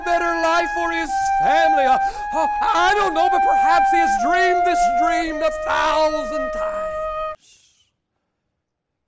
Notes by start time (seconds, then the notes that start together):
0.00 G#5
1.06 G5
2.12 G#5
3.15 G5
4.18 F5
5.25 D#5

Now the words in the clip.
better life for his family. Uh, oh, I don't know, but perhaps he has dreamed this dream a thousand times.